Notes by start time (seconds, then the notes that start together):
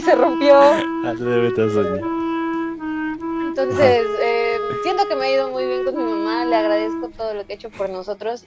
0.00 E4
1.21 F#4
1.58 G#4
1.98 E4
2.76 D#4
3.18 E4
3.55 F#4
3.94 G#4
5.54 F#4
5.92 E4